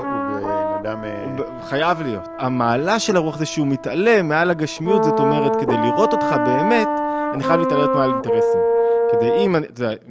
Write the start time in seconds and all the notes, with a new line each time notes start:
0.00 C#4
0.44 D#4
0.83 E4
4.83 A3
5.69 D4
7.39 C4
8.23 A#3